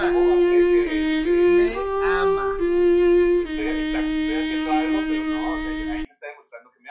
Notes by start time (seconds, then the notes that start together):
0.00 F4
0.86 D#4
1.25 F4
1.74 G4
2.58 F4
3.45 D#4